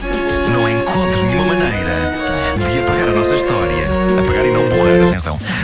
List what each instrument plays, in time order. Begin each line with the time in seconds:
0.00 cello C#4, viola F4, violin C#5 G#5
0.86 cello F#3, viola F#4, violin A#5
1.28 viola F4, violin G#5
1.68 cello B3, viola D#4, violin D#5 F#5
2.15 cello A#3, violin C#5
2.56 cello A3, viola F4, violin C5 F5
3.00 violin D#5
3.44 cello A#3, violin C#5
3.83 cello F#3, viola F#4, violin A#4
4.29 cello D#3, violin C5
4.70 cello F3, viola F4, violin A4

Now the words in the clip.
não encontro nenhuma maneira de apagar a nossa história, apagar e não borrar, atenção,